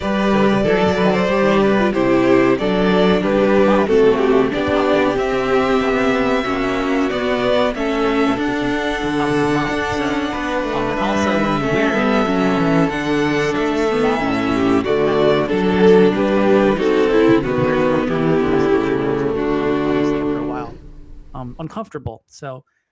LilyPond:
<<
  \new Staff \with { instrumentName = "violin" } { \time 4/4 \tempo 4 = 93 d''2. c''4 | d''4 b'4 a'8 g'8 d''4 | e''2. d''4 | e''4 fis''2.~ |
fis''4 e''2. | fis''4 e''2 d''4 | a'4 b'4 a'4 b'4 | g'2 fis'2 | }
  \new Staff \with { instrumentName = "violin" } { \time 4/4 b'4 a'8 b'16 c''8. b'8 g'4 | a'4 g'4 fis'4 g'4~ | g'2 fis'2 | a'1 |
b'2 a'2~ | a'2~ a'8 g'8 fis'4 | a'4 g'4 fis'8 e'8 fis'4 | e'2 d'2 | }
  \new Staff \with { instrumentName = "viola" } { \time 4/4 g'4 a'4 g'8. f'16 e'4 | d'2 c'4 d'4 | c'2 cis'4 b4 | cis'4 d'2.~ |
d'2 cis'8 b8 cis'4 | d'4. b8 cis'4 a4 | d'2 dis'8 e'8 b4~ | b4 a2. | }
  \new Staff \with { instrumentName = "cello" } { \time 4/4 g4 fis4 g4 c4 | fis4 g4 a4 b4 | c'4 b4 ais4 b4 | a4 d'4 d4 d'8 cis'8 |
b8 a8 g4 a8 g8 fis8 e8 | d4 a4 a,4 d4 | fis4 g4 c'4 dis4 | e8 d8 cis4 d2 | }
>>